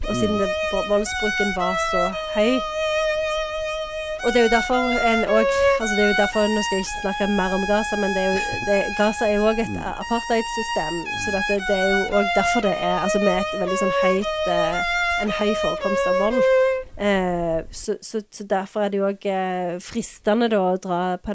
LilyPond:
\new Staff \with { instrumentName = "violin" } { \time 4/4 \tempo 4 = 114 dis''2 fis''4 e''4 | dis''1 | fis''4 f''4 cis''4 fis''4 | ais''4 gis''2.~ |
gis''2. ais''4~ | ais''4 gis''4 fis''4 f''4 | dis''2 cis''4 dis''4 | f''4 dis''4 cis''4 c''4 | }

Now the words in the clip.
Og siden det, voldsbruken var så høy. Og det er jo derfor en òg altså det er jo derfor, Nå skal jeg ikke snakke mer om Gaza, men det er jo, det, Gaza er jo òg et apartheidsystem. Så dette, det er jo òg derfor det er altså Med et veldig sånn høyt eh, En høy forekomst av vold. Eh, så, så, så derfor er det jo òg eh, fristende da å dra på